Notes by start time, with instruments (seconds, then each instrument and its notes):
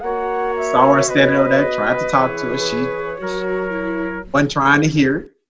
0.00 bassoon A#3, viola F#4, trumpet C#5, flute F#5
0.56 flute E5
1.07 bassoon B3, trumpet B4, flute D#5
2.11 bassoon E3, viola G#4, flute C#5
3.18 bassoon F#3, viola F#4, trumpet A#4
3.70 viola E4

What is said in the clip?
saw her standing over there, tried to talk to her. She, wasn't trying to hear it.